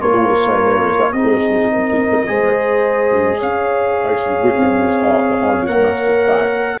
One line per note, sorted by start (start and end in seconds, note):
0.00 1.12 A#3
0.00 1.13 F4
0.00 1.14 A#4
0.00 1.12 C#5
1.12 2.25 C4
1.12 2.26 D#4
1.12 1.71 G#4
1.12 3.39 D#5
1.72 2.28 A#4
2.26 3.42 G#3
2.26 5.66 G#4
2.26 3.38 C5
3.38 4.55 C#4
3.38 6.78 C#5
3.38 5.66 F5
4.56 5.66 C4
5.66 6.78 A#3
5.66 6.78 A#4
5.66 6.78 F#5